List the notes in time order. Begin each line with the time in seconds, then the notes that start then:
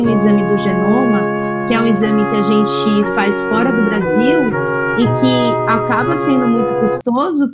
0.00 C#3 G#3 F4 C#5
2.01 C#4 G#4
3.01 F#3 F#4 A#4
3.52 F3
4.00 D#3 B3 B4
4.50 C#3 C#4 A#4
5.01 B2 D#4 G#4
6.01 C#3 C#4 F4
6.52 B3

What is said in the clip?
um exame do genoma, que é um exame que a gente faz fora do Brasil e que acaba sendo muito custoso